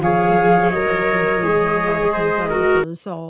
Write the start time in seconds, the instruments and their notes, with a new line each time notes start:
0.00 tuba F3, viola G#4, trumpet C#5, flute F5
0.70 tuba F#3, viola A#4, flute D#5
1.42 tuba G#3, viola G#4
2.12 trumpet C5
2.49 viola F#4, trumpet A#4